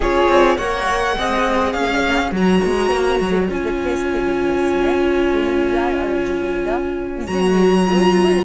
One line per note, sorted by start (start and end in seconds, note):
0.00 0.28 C#4
0.00 0.59 F4
0.00 0.56 G#4
0.00 0.57 C#5
0.28 0.57 C4
0.57 1.16 A#3
0.57 1.18 A#4
0.57 1.16 C#5
0.57 1.72 F#5
1.17 1.74 C4
1.17 2.34 G#4
1.17 1.75 D#5
1.72 2.31 C#4
1.72 8.43 C#5
1.72 2.30 F5
2.31 2.60 F#3
2.31 3.48 F#4
2.31 3.52 A#5
2.64 2.91 G#3
2.91 3.20 A#3
3.20 3.48 F#3
3.48 7.27 C#4
3.48 7.26 F4
3.48 7.27 G#5
7.27 8.43 F#3
7.27 7.85 F#4
7.27 8.43 A#5
7.87 8.43 F4